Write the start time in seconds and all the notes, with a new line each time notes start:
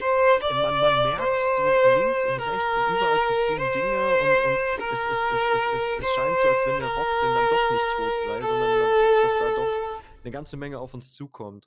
0.00 C5
0.41 D5
1.18 C5
2.38 A#4
3.58 C5
4.79 A#4
6.01 C5
6.80 A#4
8.40 A4